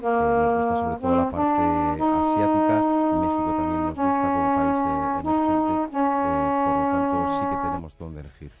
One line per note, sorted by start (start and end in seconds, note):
0.00 0.98 A#3
0.99 1.32 C4
1.33 1.96 D4
1.96 3.92 D#4
3.92 5.21 C#4
5.21 5.87 D#4
5.89 7.80 C#4